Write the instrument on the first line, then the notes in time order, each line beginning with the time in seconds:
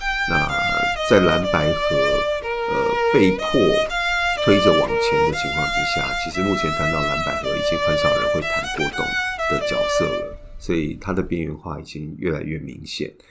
violin
0.00 G5
0.48 F5
0.96 D#5
1.43 D5
2.42 A#4
3.38 D#5
3.89 F5
4.37 D5
4.87 A#4
5.32 F5
6.34 E5
7.43 D5
8.41 E5
8.63 F#5
8.79 G5
8.92 F#5
9.38 E5
9.60 D5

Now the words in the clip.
那在蓝白合呃被迫推着往前的情况之下，其实目前谈到蓝白合已经很少人会谈郭董的角色了，所以它的边缘化已经越来越明显。